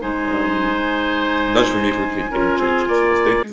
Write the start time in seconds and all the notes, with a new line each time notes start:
0.00 G#3 D#4 C5 G#5
2.30 C#4 F4 A#4
2.57 C4 G#4
2.88 A#3 D5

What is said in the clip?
Ähm, Und das war für mich wirklich ein Game Changer. Gewesen. Also dort mhm.